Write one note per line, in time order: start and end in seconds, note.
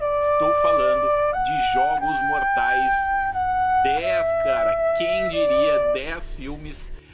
0.00 1.32 D5
1.32 1.99 F#5
2.00 3.32 G5
3.32 3.99 F#5
4.01 5.32 E5
5.32 5.99 D5